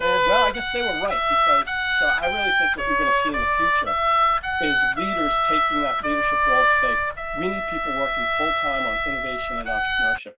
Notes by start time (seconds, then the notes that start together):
0.00 B4
0.53 F#5
1.09 E5
1.66 F#5
2.21 G5
2.77 C#5
3.32 D5
3.85 E5
4.43 F#5
4.95 E5
6.03 D5
7.16 E5
9.65 F#5